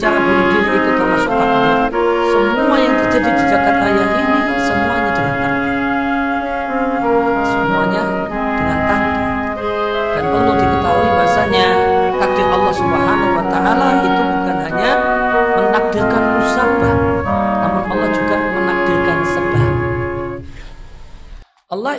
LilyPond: <<
  \new Staff \with { instrumentName = "flute" } { \time 4/4 \tempo 4 = 94 cis''4 dis''4 f''4 cis''4 | dis''4 f''4 dis''4 f''4~ | f''1 | dis''2.~ dis''8 e''8 |
fis''4 f''4 fis''4 gis''4~ | gis''8 ais''8 fis''2 dis''4~ | dis''2 cis''2 | c''4 cis''2. | }
  \new Staff \with { instrumentName = "oboe" } { \time 4/4 gis'4. ais'8 c''4 ais'4~ | ais'8 gis'2.~ gis'8~ | gis'2. ais'4~ | ais'4 gis'2 c''4 |
cis''2. dis''4 | cis''4 ais'2 fis'4~ | fis'4 f'2 dis'4 | gis'1 | }
  \new Staff \with { instrumentName = "clarinet" } { \time 4/4 f'4 dis'4 c'4 f'4 | dis'4. cis'4 c'8 cis'4~ | cis'1~ | cis'4 c'2 gis'4~ |
gis'2 fis'2 | f'4 cis'2 b4~ | b4 c'4 cis'4 ais4 | dis'4 f'2. | }
  \new Staff \with { instrumentName = "bassoon" } { \time 4/4 cis'4 c'4 a4 ais4 | c'4 cis'4 gis4 cis4~ | cis2 cis'8 c'8 ais8 gis8 | fis4 gis2. |
cis'4 b4 ais4 b4 | cis'4 fis2 b,4 | ais4 a4 ais4 g4 | gis4 cis2. | }
>>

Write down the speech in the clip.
cara bunuh diri itu termasuk takdir? Semua yang terjadi di Jakarta Raya ini semuanya dengan takdir. Ya, semuanya dengan takdir. Dan perlu diketahui bahasanya takdir Allah Subhanahu wa taala itu bukan hanya menakdirkan musabab, namun Allah juga menakdirkan sebab. Allah